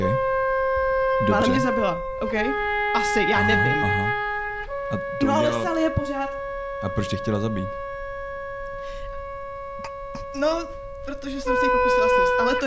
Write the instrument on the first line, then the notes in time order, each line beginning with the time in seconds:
oboe
0.00 C5
2.34 G#4
4.67 C#5
11.45 B4